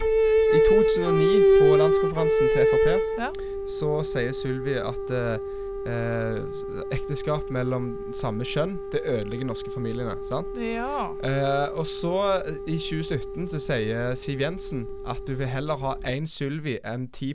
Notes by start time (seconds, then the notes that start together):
0.00 A4
1.04 G4
2.15 A4
3.19 G4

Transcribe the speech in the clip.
I 2009, på landskonferansen til Frp, Ja. så sier Sylvi at eh, eh, ekteskap mellom samme kjønn, det ødelegger norske familiene. Sant? Ja. Eh, og så, i 2017, så sier Siv Jensen at du vil heller ha én Sylvi enn ti